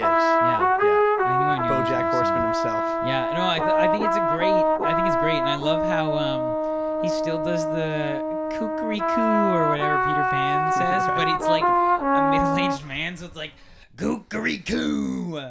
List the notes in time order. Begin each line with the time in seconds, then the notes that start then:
0.02 E4
0.59 F#4
0.79 G#4
1.18 F#4
1.58 E4
3.60 D#4
4.01 E4
4.39 D#4
4.83 E4
5.60 D#4
8.99 E4
9.80 F#4
11.41 D#4
11.60 F4
12.00 C#4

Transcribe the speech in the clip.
is. Yeah. Yeah. I knew I knew. BoJack Horseman somewhere. himself. Yeah. No, I th- I think it's a great. I think it's great, and I love how um he still does the coo or whatever Peter Pan says, Right. but it's like a middle aged man, so it's like coo